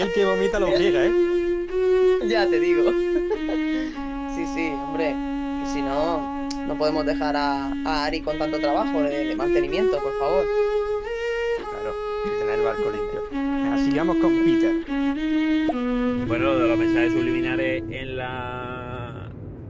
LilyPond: \new Staff \with { instrumentName = "viola" } { \time 4/4 \tempo 4 = 107 ais'4 f'2 fis'4 | f'2 dis'4 cis'4~ | cis'1~ | cis'2~ cis'8. dis'4 cis'16~ |
cis'16 dis'8 f'8 fis'8 gis'2 ais'16~ | ais'8. gis'2. cis'16~ | cis'4 e'4. cis'8 dis'4 | b4 e'2. | }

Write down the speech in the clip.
el que vomita lo friega, ¿eh? Ya te digo. Sí, sí, hombre, que si no, no podemos dejar a, a Ari con tanto trabajo de, de mantenimiento, por favor. Claro, hay que tener el barco limpio. Sigamos con Peter. Bueno, lo de los mensajes subliminares en la